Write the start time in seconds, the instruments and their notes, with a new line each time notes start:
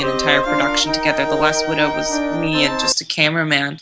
0.00 bassoon C4, trombone G4, flute C5, violin D#5
0.43 bassoon D4, trombone F4, violin F5
0.62 flute A#4
0.83 bassoon D#4, trombone D#4, violin G5
1.26 bassoon D#3
1.69 bassoon D#4
2.09 bassoon D4
2.52 bassoon C4, flute C5, violin A5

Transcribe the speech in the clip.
an entire production together. The Last Widow was me and just a cameraman.